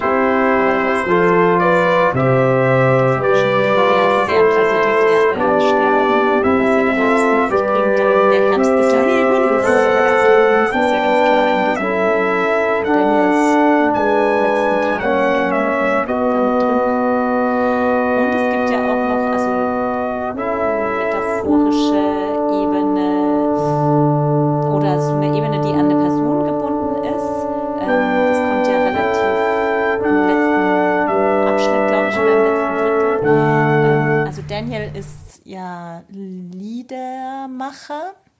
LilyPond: <<
  \new Staff \with { instrumentName = "trumpet" } { \time 4/4 \tempo 4 = 56 c''4. d''8 e''4 d''4 | c''4 d''4 e''4 d''4 | e''4 fis''4 g''4 e''4 | fis''4 gis''4 fis''8 e''8 dis''4~ |
dis''2. e''4 | fis''1~ | fis''2 g''2 | fis''4 e''2 fis''4 | }
  \new Staff \with { instrumentName = "horn" } { \time 4/4 g'4 a'8 b'8 c''4 b'4 | a'4 g'4. a'8 b'4 | c''2 b'4 a'4~ | a'4 b'4 cis''4 b'4~ |
b'2. a'4~ | a'1~ | a'2 b'4 a'4~ | a'4 b'4 a'2 | }
  \new Staff \with { instrumentName = "trombone" } { \time 4/4 e'4 f'4 g'4. f'8 | e'4 d'4 e'8 f'8 g'4~ | g'4 a'4 d'4 e'4 | d'2 cis'4 fis'4~ |
fis'2. e'4 | d'1~ | d'2. e'4 | d'2 cis'4 a4 | }
  \new Staff \with { instrumentName = "tuba" } { \time 4/4 c'4 f4 c4 g4 | a4 b4 c'4 g4 | c'4 b8 a8 b4 cis'4 | d'4 gis4 ais4 b4~ |
b2. cis'4 | d'2 d2 | d'4 cis'4 b4 cis'4 | d'4 g4 a4 d4 | }
>>